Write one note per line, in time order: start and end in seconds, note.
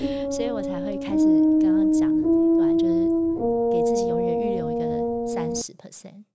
0.00 1.08 C#4
1.08 2.21 D#4
2.23 3.36 E4
3.39 5.61 A#3